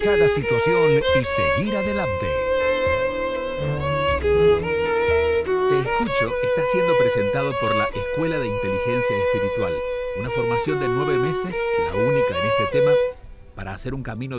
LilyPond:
\new Staff \with { instrumentName = "violin" } { \time 4/4 \tempo 4 = 146 gis'4 ais'4. c''8 cis''4 | c''1~ | c''4~ c''16 cis''4 gis'4 ais'8.~ | ais'4~ ais'16 fis'4 ais'8 cis''8 b'8.~ |
b'2~ b'16 cis''4 b'8.~ | b'1~ | b'4 ais'4 fis'2 | ais'4 b'4 cis''4 b'4 | }